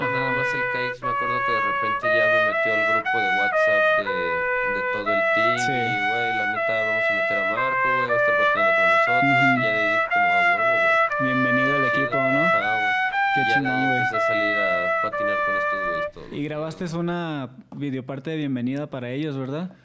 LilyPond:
\new Staff \with { instrumentName = "trumpet" } { \time 4/4 \tempo 4 = 119 b'2 cis''2 | dis''4 e''4 fis''4 dis''4 | b'2 e''4 fis''4~ | fis''4 e''2 c''4 |
d''4 e''4 f''4 e''4 | f''4 e''4 d''2 | e''4 fis''4 g''4 fis''4 | e''2 d''2 | }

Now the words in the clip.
Ajá. Nada más el KX me acuerdo que de repente ya me metió al grupo de WhatsApp de, de todo el team. Sí. Y, güey, la neta, vamos a meter a Marco, güey, va a estar patinando con nosotros. Y ya de ahí dije como a huevo, güey. Bienvenido al chido. equipo, ¿no? Ajá, güey. Qué y ya de chingón, ahí güey. empecé a salir a patinar con estos güeyes todos. los Y grabaste días, una videoparte de bienvenida para ellos, ¿verdad?